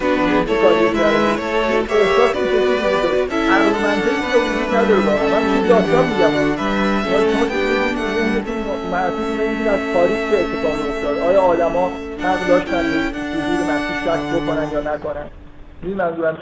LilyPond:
<<
  \new Staff \with { instrumentName = "violin" } { \time 4/4 \tempo 4 = 128 b'4 cis''4 e''4 cis''4 | e''4 d''2 e''4 | fis''2 e''2 | fis''2 e''4. fis''8 |
g''4 fis''4 e''2~ | e''1~ | e''2 fis''4 g''4 | fis''1 | }
  \new Staff \with { instrumentName = "violin" } { \time 4/4 fis'8 gis'8 a'4 b'4 a'4 | cis''4 b'2 a'4~ | a'4 b'2 a'4~ | a'8 g'8 a'8 fis'8 b'4 a'4 |
g'4 a'2.~ | a'1~ | a'1~ | a'1 | }
  \new Staff \with { instrumentName = "viola" } { \time 4/4 d'4 e'2~ e'8 fis'8 | g'4 fis'4 g'8 fis'8 e'4 | d'2. cis'4 | d'2. cis'4 |
d'2 cis'2~ | cis'1~ | cis'2 d'4 e'4 | d'1 | }
  \new Staff \with { instrumentName = "cello" } { \time 4/4 b4 a4 gis4 a4 | ais4 b2 cis'4 | d'8 cis'8 b8 a8 g4 a8 g8 | fis8 e8 d4 g4 a4 |
b4 a8 g8 a2~ | a1~ | a2 d'4 cis'4 | d'2 d2 | }
>>